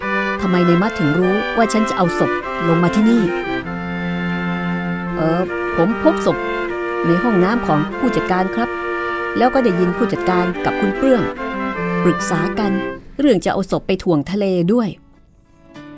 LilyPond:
<<
  \new Staff \with { instrumentName = "oboe" } { \time 4/4 \tempo 4 = 148 d''4 e''4 f''4 g''4 | e''4 d''4 e''4 f''4 | g''4 f''2.~ | f''8 c''4 d''4 dis''4 f''8~ |
f''8 d''2 dis''4 f''8~ | f''8 d''2.~ d''8~ | d''8 dis''8 f''4 g''4 e''4 | f''8 e''8 d''2 c''4 | }
  \new Staff \with { instrumentName = "trumpet" } { \time 4/4 b'4 c''2 d''4 | c''4 a'8 b'8 c''4. ais'16 a'16 | ais'8 g'8 a'2.~ | a'4. ais'2 c''8~ |
c''8 ais'2. c''8~ | c''8 ais'2.~ ais'8~ | ais'4 c''4 g'2 | c''2 b'4 g'4 | }
  \new Staff \with { instrumentName = "viola" } { \time 4/4 g'2 a'4 g'4~ | g'4 f'4 g'4 c'8 f'8~ | f'8 e'8 c'2.~ | c'8 f'2 g'4 f'8~ |
f'2~ f'8 g'4 f'8~ | f'1 | g'4 f'4 d'4 e'8 d'8 | c'4 a'4 g'8 f'8 e'4 | }
  \new Staff \with { instrumentName = "cello" } { \time 4/4 g4 c'8 b8 a4 b4 | c'4 d'4 c'8 ais8 a8 g16 f16 | c'8 c8 f2.~ | f4. ais8 a8 g4 a8~ |
a8 ais4. a8 g4 a8~ | a8 ais2. a8~ | a8 g8 a4 b4 c'8 b8 | a8 g8 f4 g4 c4 | }
>>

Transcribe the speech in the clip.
ทำไมในมัดถึงรู้ว่าฉันจะเอาศพลงมาที่นี่เออผมพบศพในห้องน้ำของผู้จัดการครับแล้วก็ได้ยินผู้จัดการกับคุณเปื้องปรึกษากันเรื่องจะเอาศพไปถ่วงทะเลด้วย